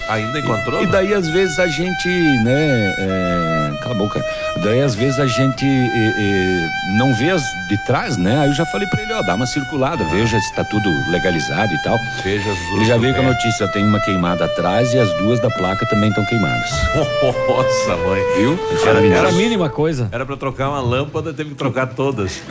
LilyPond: \new Staff \with { instrumentName = "violin" } { \time 4/4 \tempo 4 = 97 e''2 fis''4 g''4 | fis''4 e''4 dis''2 | e''4 g''2.~ | g''4 fis''2. |
a''4 g''2. | a''4 f''4 e''4 d''4~ | d''4 e''4 f''4 e''8 d''8 | c''4 b'4 a'2 | }